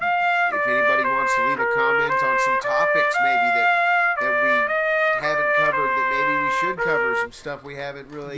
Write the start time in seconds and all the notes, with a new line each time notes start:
0.00 F5
0.51 D5
1.03 C5
1.58 A#4
2.09 C5
2.63 D5
3.13 F5
4.16 D5
4.68 D#5
5.23 D5
5.72 C5
6.77 A#4